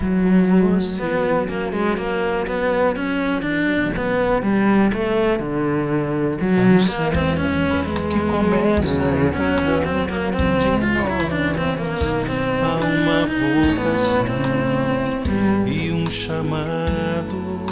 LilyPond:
\new Staff \with { instrumentName = "cello" } { \time 4/4 \tempo 4 = 122 fis2 b4 ais8 gis8 | ais4 b4 cis'4 d'4 | b4 g4 a4 d4~ | d4 fis4 ais8 c'8 cis'4 |
gis2 cis4 cis'4 | c'8 ais8 c'4 f'8 e'8 d'8 c'8 | ais4 c'4 d'4 dis'4 | b4 c'2 g4 | }